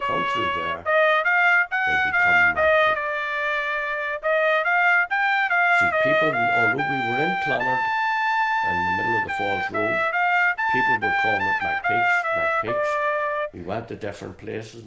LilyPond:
\new Staff \with { instrumentName = "trumpet" } { \time 4/4 \tempo 4 = 142 cis''2 dis''4 f''4 | fis''4 f''4 dis''4 d''4~ | d''2 dis''4 f''4 | g''4 f''4 dis''4 f''4 |
g''2 a''2~ | a''2 g''4 e''4 | f''4 a''4 g''4 a''8 g''8 | f''4 e''4 d''2 | }